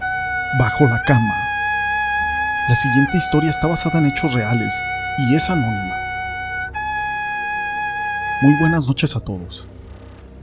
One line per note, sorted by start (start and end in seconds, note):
0.00 1.03 F#5
1.03 3.08 G#5
3.08 6.70 F#5
6.73 8.77 G#5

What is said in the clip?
Bajo la cama. La siguiente historia está basada en hechos reales y es anónima. Muy buenas noches a todos.